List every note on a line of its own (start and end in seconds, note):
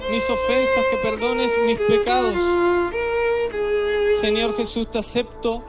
0.00 1.17 C5
1.18 1.77 A#4
1.77 2.06 G#4
2.08 2.33 F#4
2.33 2.91 F4
2.91 3.50 A#4
3.51 4.68 G#4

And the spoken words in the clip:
mis ofensas, que perdones mis pecados. Señor Jesús, te acepto